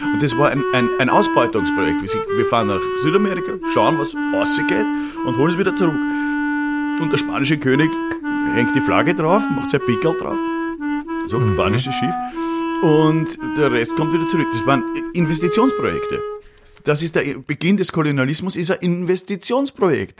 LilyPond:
\new Staff \with { instrumentName = "clarinet" } { \time 4/4 \tempo 4 = 117 d'8 e'8 fis'4 e'4 d'4 | a'8 g'8 fis'2 e'4 | d'2 e'4 d'4~ | d'2. e'4 |
d'2 cis'4 fis'4 | e'4 d'8 e'8 fis'4 b4 | e'2 dis'4 e'4~ | e'4. dis'8 gis'2 | }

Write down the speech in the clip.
Und das war ein, ein, ein Ausbeutungsprojekt. Wir, fahren nach Südamerika, schauen, was ausgeht und holen es wieder zurück. Und der spanische König hängt die Flagge drauf, macht sein Pickel drauf, so spanisches Schiff, und der Rest kommt wieder zurück. Das waren Investitionsprojekte. Das ist der Beginn des Kolonialismus, ist ein Investitionsprojekt.